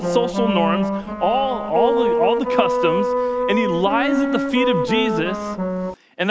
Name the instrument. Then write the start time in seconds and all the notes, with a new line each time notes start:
bassoon
0.00 F3
0.32 G3
1.06 G#3
1.72 A#3
2.43 B3
3.84 C#4
4.52 B3
4.86 A3
5.23 G#3
5.56 F#3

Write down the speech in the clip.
social norms, all, all, the, all the customs, and he lies at the feet of Jesus. And